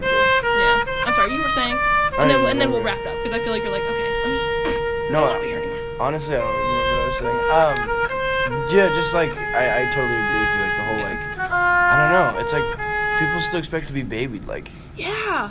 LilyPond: \new Staff \with { instrumentName = "oboe" } { \time 4/4 \tempo 4 = 141 c''4 ais'4 c''8 d''8 dis''4 | d''4 c''4 ais'2~ | ais'1~ | ais'2. c''4~ |
c''4 ais'4 gis'8 ais'8 c''4 | ais'2 gis'2~ | gis'2~ gis'8. fis'16 f'4~ | f'4 ais'4 gis'2 | }